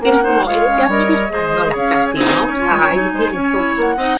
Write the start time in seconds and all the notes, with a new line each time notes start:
0.00 A#3 C#4 A#4 F#5
0.23 D#4 C5
0.44 G#3 F4 C#5 F5
0.67 C#4
0.87 G3 A#4 D#5
1.29 G#3 G#4 C5
1.72 C#4 C#5 F5
2.06 G#5
2.14 C4 D#4 D#5
2.46 C#4 C#5
2.57 F4
2.70 G#3
2.82 C#4
2.91 F#3 D#4
3.12 G#3 C5
3.31 C#4 C#5
3.54 E4
3.77 A#3 F#5
3.96 C4 D#4 D#5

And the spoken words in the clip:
tienes como, eres ya medio española casi, ¿no? O sea, ahí tienes como...